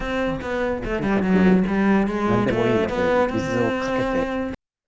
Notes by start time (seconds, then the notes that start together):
0.00 C4
0.41 B3
0.84 A3
1.02 G3
1.22 F#3
1.67 G3
2.07 G#3
2.51 A3
2.89 B3
3.29 C4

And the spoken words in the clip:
あもうとにかく何でもいいので、水をかけて、